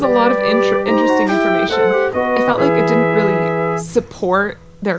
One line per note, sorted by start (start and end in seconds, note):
0.00 0.86 G3
0.00 1.07 G4
0.00 0.86 B4
0.00 0.85 D5
0.85 1.29 D#4
0.85 1.28 C5
0.85 1.28 A#5
1.07 1.26 F#4
1.26 1.68 E4
1.26 1.69 G4
1.26 1.70 E5
1.26 1.69 G5
1.68 2.11 A3
1.68 1.91 A4
1.68 2.13 C5
1.68 2.12 F#5
1.91 2.13 G4
2.12 2.56 B3
2.12 2.57 F#4
2.12 3.84 B4
2.12 2.55 D#5
2.56 3.85 E3
2.56 3.86 G#4
2.56 3.85 E5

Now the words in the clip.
a lot of inter- interesting information it felt like it didn't really support their